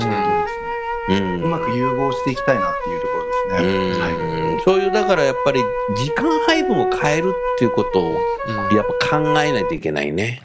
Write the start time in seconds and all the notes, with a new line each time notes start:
0.00 G#4
0.45 A#4
1.40 B4
2.34 C#5
2.79 B4
4.18 A#4
4.66 F#4
5.12 B4
6.06 A#4
6.50 F#4
6.98 B4
7.90 A#4
8.37 C#5
8.81 B4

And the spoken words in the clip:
しゃる通りですね。うんうまく融合していきたいなっていうところですね。はい。うんそういう、だからやっぱり時間配分を変えるっていうことを、やっぱ考えないといけないね。